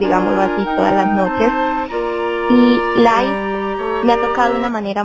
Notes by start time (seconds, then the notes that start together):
0.00 D4 F4 A#4 G#5
0.63 D#4 G5
1.23 C4 C5 A5
1.88 A#3 F4 D5 A#5
3.10 G3 G4
3.77 A3 C#5
4.04 A#3 D5
4.38 C4 E5